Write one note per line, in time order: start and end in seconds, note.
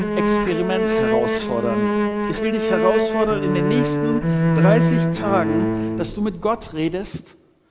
0.00 0.47 G#3
0.48 1.40 A3
1.40 2.34 G#3
2.35 3.29 A3
3.29 4.21 D3
4.21 5.14 E3
5.14 6.08 A2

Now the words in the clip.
Experiment herausfordern. Ich will dich herausfordern in den nächsten 30 Tagen, dass du mit Gott redest